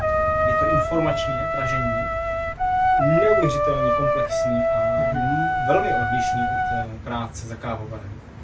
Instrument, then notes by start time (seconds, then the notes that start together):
flute
0.00 D#5
0.83 E5
2.57 F#5
3.00 E5
3.42 D5
4.28 E5
5.13 F#5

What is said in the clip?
je to informačně pražení neuvěřitelně komplexní a Mhm. velmi odlišný od eh, práce za kávovarem.